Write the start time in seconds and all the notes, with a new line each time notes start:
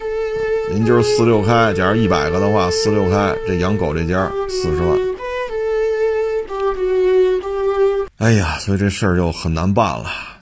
0.00 A4
0.81 G#4
1.31 A4
4.18 G4
4.49 F#4
5.18 B4
5.48 A4
6.48 G4
6.75 F#4
7.42 G4